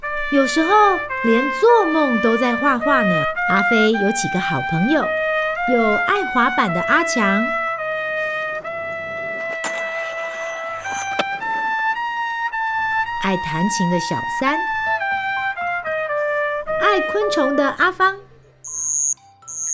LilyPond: \new Staff \with { instrumentName = "trumpet" } { \time 4/4 \tempo 4 = 108 d''2 c''4 d''4~ | d''4 dis''4 f''4 g''4~ | g''4 dis''4 f''4 fis''4 | e''2 dis''4. e''8~ |
e''2.~ e''8 g''8~ | g''8 a''4 ais''4 a''4 ais''8~ | ais''2 a''4 g''4 | f''8 dis''8 d''4 dis''4 d''4 | }